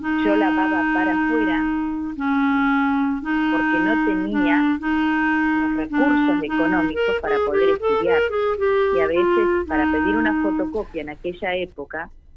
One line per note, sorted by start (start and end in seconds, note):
0.00 2.14 D#4
2.16 3.21 C#4
3.21 4.29 D#4
4.29 4.79 D4
4.79 5.86 D#4
5.89 6.43 D4
6.46 6.93 D#4
6.93 7.19 A#4
7.24 7.50 G#4
7.50 7.77 G4
7.79 8.05 A4
8.05 8.30 A#4
8.30 8.56 G#4
8.57 9.11 G4
9.12 9.65 F4
9.65 10.72 D#4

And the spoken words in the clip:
yo lavaba para afuera porque no tenía los recursos económicos para poder estudiar. Y a veces para pedir una fotocopia en aquella época,